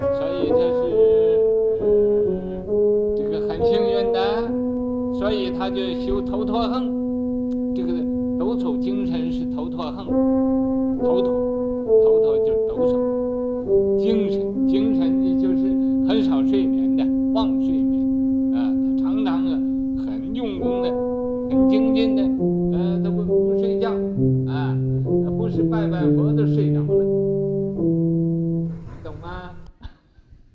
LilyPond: \new Staff \with { instrumentName = "tuba" } { \time 4/4 \tempo 4 = 67 cis'8 b8 a4 gis8 fis8 gis4 | ais4 b2.~ | b2.~ b16 c'8.~ | c'16 b4 a4 b4 g8.~ |
g16 c'2.~ c'8.~ | c'2. b4 | c'4 f4 g4 c4 | f8 e8 d4 g4 e4 | }